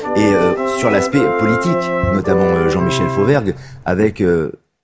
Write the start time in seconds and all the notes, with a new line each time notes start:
0.00 B3 D4 G4 D5
0.56 C4 E5
0.87 B3
1.11 A3 C4 F4 F5
1.65 F3 C5 E5
2.23 G3 B3 G4 D5
2.77 C3 E4 C5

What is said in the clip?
Et euh, sur l'aspect politique, notamment euh, Jean-Michel Fauvergue, avec